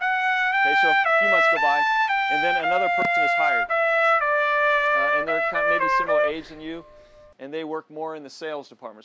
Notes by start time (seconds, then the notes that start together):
0.00 F#5
0.53 G5
1.05 E5
1.56 A5
2.08 G5
2.62 F5
3.69 E5
4.20 D5
5.27 E5
5.53 D5
5.79 C5
6.06 D5